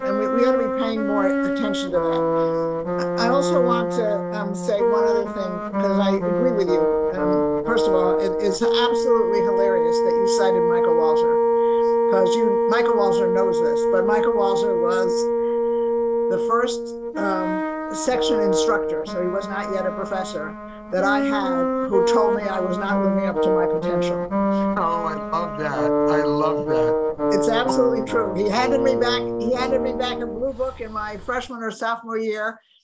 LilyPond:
\new Staff \with { instrumentName = "bassoon" } { \time 4/4 \tempo 4 = 63 c'4 cis'4 e4 f4~ | f4 ais8 gis8 g8 f8 dis8 d8 | dis4 ais2.~ | ais1~ |
ais2 dis'4 dis4 | gis2 cis'8 c'8 ais8 gis8 | g8 dis8 f8 g8 gis4 d4 | dis8 d8 c8 gis,8 ais,4 dis,4 | }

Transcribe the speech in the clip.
And we, we ought to be paying more attention to that. I also want to um, say one other thing because I agree with you. Um, first of all, it is absolutely hilarious that you cited Michael Walzer because you Michael Walzer knows this, but Michael Walzer was the first um, section instructor, so he was not yet a professor that I had who told me I was not living up to my potential. Oh, I love that. I love that. It's absolutely true. He handed me back. He handed me back a blue book in my freshman or sophomore year